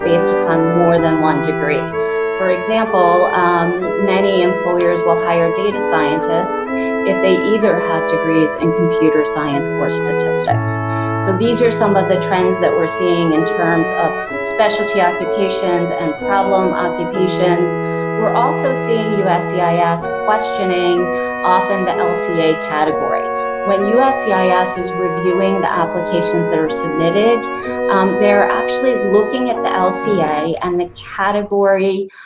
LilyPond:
<<
  \new Staff \with { instrumentName = "trumpet" } { \time 4/4 \tempo 4 = 63 g'8 a'8 b'4 cis''4 d''4 | e''4 cis''4 b'8 a'8 e''4 | d''4 cis''4 b'4 a'4 | b'4 cis''4 dis''4 e''4 |
fis''2 e''2~ | e''4 fis''4 dis''4 e''4 | cis''4 dis''4 cis''4 b'4 | cis''4 dis''2 cis''4 | }
  \new Staff \with { instrumentName = "horn" } { \time 4/4 d'4 g'4 a'2 | b'4 a'4 gis'8 a'16 gis'16 a'4 | b'4 a'4 gis'4 e'4 | gis'4 a'2 gis'4 |
cis''4 b'2.~ | b'4 cis''4 b'2 | cis''4. b'8 ais'4 gis'4 | fis'1 | }
  \new Staff \with { instrumentName = "trombone" } { \time 4/4 b4 e'2 fis'4 | e'2 d'4 e'4~ | e'2~ e'8 b8 cis'4 | e'2 fis'4 e'4~ |
e'4 dis'4 gis'2~ | gis'4 fis'2 gis'4 | fis'2~ fis'8 e'8 dis'4 | cis'4 b2 cis'4 | }
  \new Staff \with { instrumentName = "tuba" } { \time 4/4 g8 fis8 e4 a4 gis8 fis8 | gis4 a4 b4 c'4 | gis4 a4 e4 a,4 | e4 a4 gis8 fis8 cis'4 |
a4 b4 e2~ | e4 ais4 b4 gis4 | ais4 b4 fis4 gis4 | ais4 b2 ais4 | }
>>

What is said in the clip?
based upon more than one degree. For example, um, many employers will hire data scientists if they either have degrees in computer science or statistics. So these are some of the trends that we're seeing in terms of specialty occupations and problem occupations. We're also seeing USCIS questioning often the LCA category when USCIS is reviewing the applications that are submitted, um, they're actually looking at the LCA and the category